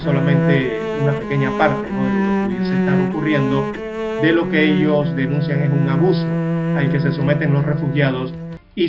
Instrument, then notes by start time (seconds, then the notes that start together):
cello
0.02 E3
0.61 A3
1.21 G#3
1.89 G3
2.50 F#3
3.11 G#3
3.76 A3
4.41 F#3
5.00 E3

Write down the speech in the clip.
solamente una pequeña parte ¿no? de lo que pudiese estar ocurriendo, de lo que ellos denuncian es un abuso al que se someten los refugiados y